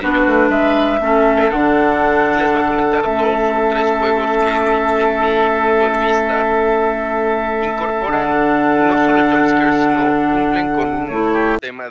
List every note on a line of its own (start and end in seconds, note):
0.00 0.26 B3
0.00 1.00 D4
0.00 0.49 F#4
0.00 0.50 B4
0.26 0.49 A3
0.49 0.99 G#3
0.49 0.99 B4
0.49 1.50 E5
1.00 1.50 A3
1.00 1.51 C#4
1.00 11.32 A4
1.50 3.04 D3
1.50 3.01 D4
1.50 3.01 F#5
3.01 8.07 A3
3.01 8.06 C#4
3.01 8.07 E5
8.07 11.09 D3
8.07 11.10 D4
8.07 11.07 F#5
11.07 11.59 A3
11.07 11.59 E4
11.07 11.57 C#5
11.32 11.57 G4